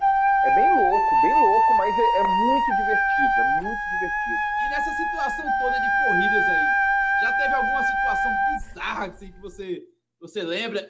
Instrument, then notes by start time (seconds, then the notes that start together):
flute
0.00 G5
0.90 A5
1.81 A#5
2.70 G5
3.63 G#5
5.45 G5